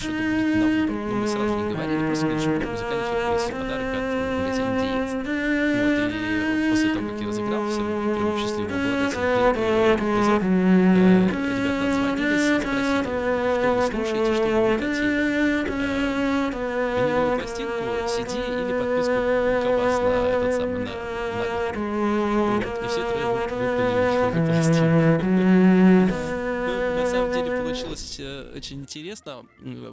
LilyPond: \new Staff \with { instrumentName = "cello" } { \time 4/4 \tempo 4 = 69 dis'4 gis4 dis4 ais4 | c'2 d'4 dis'4 | gis2 cis'8 b8 a8 gis8 | fis4 cis'4 d'8 cis'8 b4 |
a4 d'4 cis'4 b4 | ais4 b2. | ais4 gis4 ais4 b4 | e4 fis4 b2 | }